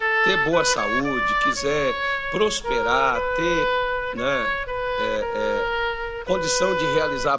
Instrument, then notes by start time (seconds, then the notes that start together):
oboe
0.00 A4
0.52 B4
0.76 C#5
1.04 D5
1.55 C#5
2.64 A#4
3.13 B4
4.16 C#5
4.66 B4
5.20 A#4
6.26 B4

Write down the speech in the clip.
ter boa saúde, quiser prosperar, ter né, é, é, condição de realizar